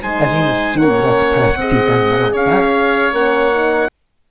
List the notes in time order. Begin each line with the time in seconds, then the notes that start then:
0.00 G#3 D#4 C5 G#5
0.77 A#3 C#4 C#5 F#5
1.54 C4 G#4 D#5
2.32 C#4 C#5 F5
3.12 A#3 C#4 F#5
3.51 D#4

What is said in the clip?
از این صورت پرستیدن مرا بس.